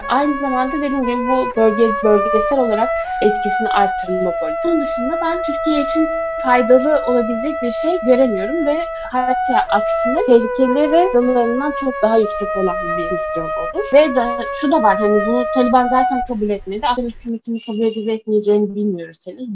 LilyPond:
\new Staff \with { instrumentName = "flute" } { \time 4/4 \tempo 4 = 118 cis''2 b'4 cis''4 | d''4 e''4 fis''2 | e''1~ | e''1~ |
e''2 fis''4 e''4 | b'2 cis''2 | dis''2. cis''4~ | cis''4 dis''2 fis''4 | }